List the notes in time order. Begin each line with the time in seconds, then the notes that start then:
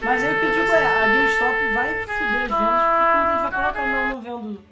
0.01 A4
2.07 G#4
2.49 E4
3.51 F#4
3.74 G#4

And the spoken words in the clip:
Mas aí o que eu digo é, a. GameStop vai fuder as vendas, porque muita gente vai pra lá, cara, não, não vendo